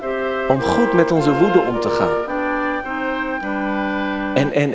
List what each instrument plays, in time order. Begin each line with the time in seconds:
0.00 bassoon C4, clarinet G4, oboe C5, flute E5
0.55 bassoon A#3, clarinet E4, oboe G4, flute C5
1.12 bassoon A3, clarinet F4, oboe C5, flute F5
1.71 bassoon A#3, oboe A#4, flute D5
2.25 bassoon B3, clarinet D4, oboe D5, flute G5
2.83 bassoon C4, clarinet D#4, oboe C5
3.40 bassoon G3, clarinet D4, oboe B4